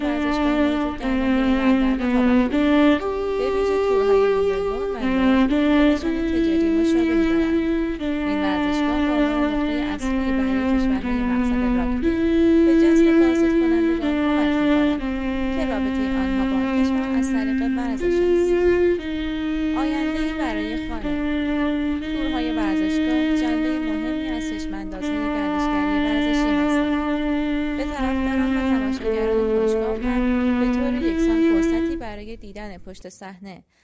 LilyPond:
\new Staff \with { instrumentName = "viola" } { \time 4/4 \tempo 4 = 60 d'4 c'4 b8 d'8 g'4~ | g'4 c'8 d'8 e'2 | d'2 c'4 b4 | e'2 d'4 c'4~ |
c'2 f'4 dis'4~ | dis'4 d'4 dis'2~ | dis'4 d'2. | c'4 a4 b4 e'4 | }